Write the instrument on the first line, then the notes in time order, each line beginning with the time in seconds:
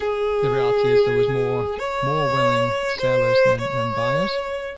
violin
0.00 G#4
1.78 C#5
2.98 C5
3.58 C#5